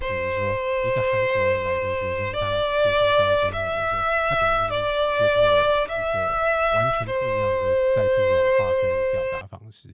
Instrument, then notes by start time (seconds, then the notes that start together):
violin
0.01 C5
2.33 D5
3.52 E5
4.70 D5
5.88 E5
7.06 C5